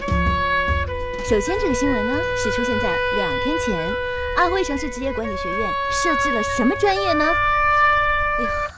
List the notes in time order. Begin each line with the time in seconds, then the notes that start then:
0.00 C#5
0.87 B4
5.23 C#5
6.94 D5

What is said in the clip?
首先，这个新闻呢是出现在两天前，安徽城市职业管理学院设置了什么专业呢？哎呀，